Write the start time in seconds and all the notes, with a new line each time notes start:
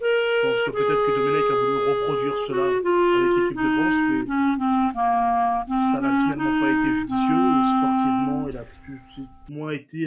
0.00 A#4
0.73 G#4
2.49 F#4
2.82 F4
3.53 D#4
4.25 C#4
4.57 C4
4.93 A#3
5.67 C4
5.98 C#4
6.35 D#4
7.07 C4